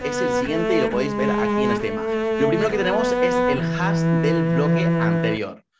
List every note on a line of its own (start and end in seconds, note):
0.00 0.45 B3
0.46 0.91 A3
0.92 1.80 G#3
1.80 2.69 A3
2.70 3.57 B3
3.57 5.36 E3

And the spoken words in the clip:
es el siguiente y lo podéis ver aquí en esta imagen. Lo primero que tenemos es el hash del bloque anterior.